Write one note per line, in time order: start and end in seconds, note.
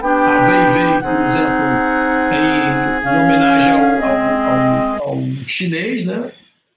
0.00 1.00 B3
0.00 1.02 D4
0.00 1.03 G4
0.00 0.99 G5
0.99 3.03 C4
0.99 3.01 D#4
0.99 5.00 G#4
0.99 2.99 F#5
3.01 3.97 C#4
3.01 4.03 C#4
3.01 3.99 F5
3.97 4.97 C4
3.97 4.99 D#5
4.05 5.00 G#3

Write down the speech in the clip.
a Vei Vei, por exemplo, em, em homenagem ao, ao, ao, ao, chinês, né?